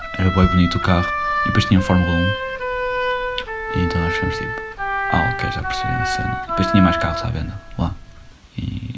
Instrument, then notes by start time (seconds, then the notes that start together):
oboe
0.00 E5
0.86 D5
1.76 C5
2.59 B4
3.46 A4
4.77 G4
5.61 F#4
6.46 E4